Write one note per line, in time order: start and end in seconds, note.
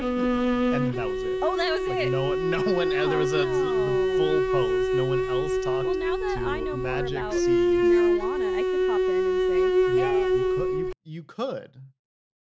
0.00 0.91 B3
0.93 7.30 F#4
7.31 8.19 F4
8.19 10.92 F#4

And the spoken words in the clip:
And then that was it. Oh, that was like it. no one, no one. Oh, there was a no. the full post. No one else talked. well, now that I know more Magic about C. marijuana, I could hop in and say, hey, Yeah, you could. You you could.